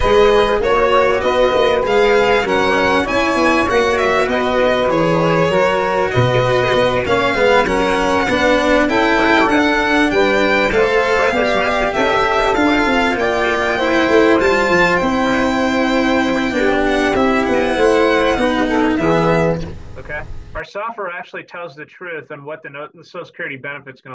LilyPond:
<<
  \new Staff \with { instrumentName = "violin" } { \time 4/4 \tempo 4 = 98 dis''4 cis''4 dis''4 f''4 | fis''4 gis''4 fis''8 e''8 dis''4 | cis''2 dis''4. f''8~ | f''8 fis''2 g''4 fis''8~ |
fis''8 g''4 f''2 e''8~ | e''8 f''4 g''2 a''8~ | a''8 g''2. fis''8 | e''8 fis''2~ fis''8 e''4 | }
  \new Staff \with { instrumentName = "saxophone" } { \time 4/4 b'4 cis''4 b'2 | ais'4 cis''2 b'4~ | b'4 ais'4 b'4. cis''8 | b'8 ais'4 b'4 a'4.~ |
a'8 b'4 c''4 d''4 a'8~ | a'4. d''4 c''4.~ | c''2. g'4~ | g'4 c''4 b'8 a'8 gis'4 | }
  \new Staff \with { instrumentName = "cello" } { \time 4/4 gis'4 fis'2 gis'4 | cis'4 e'4 fis'2 | gis'4 fis'2~ fis'8 cis'8 | b8 cis'4 d'4 e'4 d'8~ |
d'4. a'4 g'4.~ | g'8 f'2 e'4 f'8~ | f'8 e'2~ e'8 d'4 | e'2 dis'4 b4 | }
  \new Staff \with { instrumentName = "tuba" } { \time 4/4 gis4 ais4 b8 ais8 gis4 | fis4 cis'8 b8 ais4 b4 | e4 fis4 b,4 b8 ais8 | gis8 fis4 b4 cis'4 d'8~ |
d'8 g4 a4 b4 cis'8~ | cis'8 d'8 c'8 ais4. a8 g8 | f8 c'2~ c'8 b4 | c'8 b8 a4 b4 e4 | }
>>